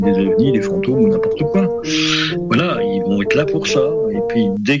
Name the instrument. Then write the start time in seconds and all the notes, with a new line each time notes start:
tuba
0.02 A#3
0.24 A3
0.44 G3
0.92 A3
1.39 A#3
1.83 D#3
2.30 F3
2.74 A#3
3.24 A3
3.43 G3
3.67 A3
4.13 A#3